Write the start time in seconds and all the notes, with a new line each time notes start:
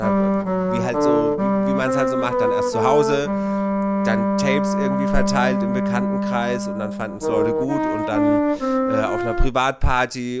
0.01 G3
0.44 F#3
0.91 D3
1.36 G3
1.83 C4
2.28 B3
2.71 A3
3.24 G3
7.20 D#3
7.67 D#4
8.12 D4
8.59 C4
9.05 F4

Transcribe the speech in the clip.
hab, wie halt so, wie, wie man es halt so macht, dann erst zu Hause, dann Tapes irgendwie verteilt im Bekanntenkreis und dann fanden es Leute gut und dann äh, auf einer Privatparty